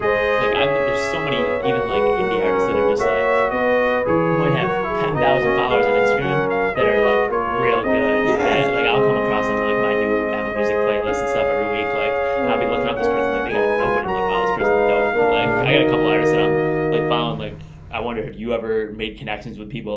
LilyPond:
<<
  \new Staff \with { instrumentName = "trumpet" } { \time 4/4 \tempo 4 = 111 dis''4 e''2 fis''4~ | fis''4. e''4 dis''4 cis''8~ | cis''4. dis''4 f''4 fis''8 | f''8 dis''4 cis''4 dis''4 f''8~ |
f''8 dis''2.~ dis''8~ | dis''8 f''2.~ f''8 | fis''4 gis''4 ais''4 f''4~ | f''4 dis''2. | }
  \new Staff \with { instrumentName = "horn" } { \time 4/4 c''4 cis''2~ cis''8 b'8 | ais'4 b'8 cis''4 b'4.~ | b'8 ais'8 gis'8 fis'4 gis'4 ais'8~ | ais'8 b'4 ais'4 gis'4.~ |
gis'2.~ gis'8 c''8~ | c''8 cis''2.~ cis''8~ | cis''4 b'4 ais'4 b'4 | ais'8 gis'8 fis'2. | }
  \new Staff \with { instrumentName = "trombone" } { \time 4/4 gis'2. fis'4~ | fis'8 cis'4 fis'2 gis'8~ | gis'8 fis'8 e'8 dis'8 cis'8 b4 cis'8~ | cis'8 gis'8 fis'8 f'4 dis'4 cis'8~ |
cis'8 c'2. gis'8~ | gis'1 | cis'4 dis'8 f'8 fis'8 f'8 dis'4 | d'4 ais2. | }
  \new Staff \with { instrumentName = "tuba" } { \time 4/4 gis4 cis'4. b8 ais8 gis8 | fis4 gis8 ais4 b4 e8~ | e8 fis4 b8 ais8 gis4 fis8~ | fis8 gis4 ais4 c'4 cis'8~ |
cis'8 gis2.~ gis8~ | gis8 cis'2~ cis'8 b4 | ais4 gis4 fis4 gis4 | ais4 dis2. | }
>>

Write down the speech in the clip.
like I've been, there's so many even like indie artists that are just like might have ten thousand followers on Instagram that are like real good. Yeah. That, like I'll come across on like my new Apple Music playlist and stuff every week, like, and I'll be looking up this person like they got nobody. I'm like, wow, this person's dope. Like Mhm. I got a couple artists that I'm like following like. I wonder if you ever made connections with people.